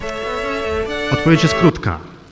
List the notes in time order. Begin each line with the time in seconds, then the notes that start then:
0.00 A3 A4 C#5 E5
0.23 B3
0.42 C#4
0.63 A3
0.85 D4 D5 F#5
1.32 A3 C#5 E5
1.50 G4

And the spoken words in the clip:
Odpowiedź jest krótka.